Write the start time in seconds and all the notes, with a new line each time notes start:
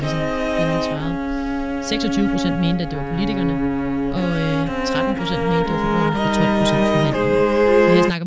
0.00 C4 D#4 G#4 D#5
0.99 C#4 F5
2.93 C#3
4.21 C#4
4.67 C4
5.17 A#3 A#4
5.65 G#3
6.12 G3 D#4 D#5
7.12 G#3 G#4 C5
7.65 F4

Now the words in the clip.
ligesom Flemming svarede. 26 procent mente, at det var politikerne, og øh, 13 procent mente, det var forbrugerne, og 12 procent forhandlerne. Og her snakker